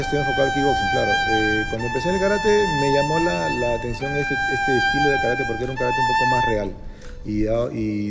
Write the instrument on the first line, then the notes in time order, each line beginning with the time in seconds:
violin
0.00 G5
1.79 A5
4.00 G5
5.76 A5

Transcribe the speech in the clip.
estoy enfocado al kickboxing, claro. Eh, cuando empecé el karate me llamó la, atención este, este, estilo de karate porque era un karate un poco más real. Y, y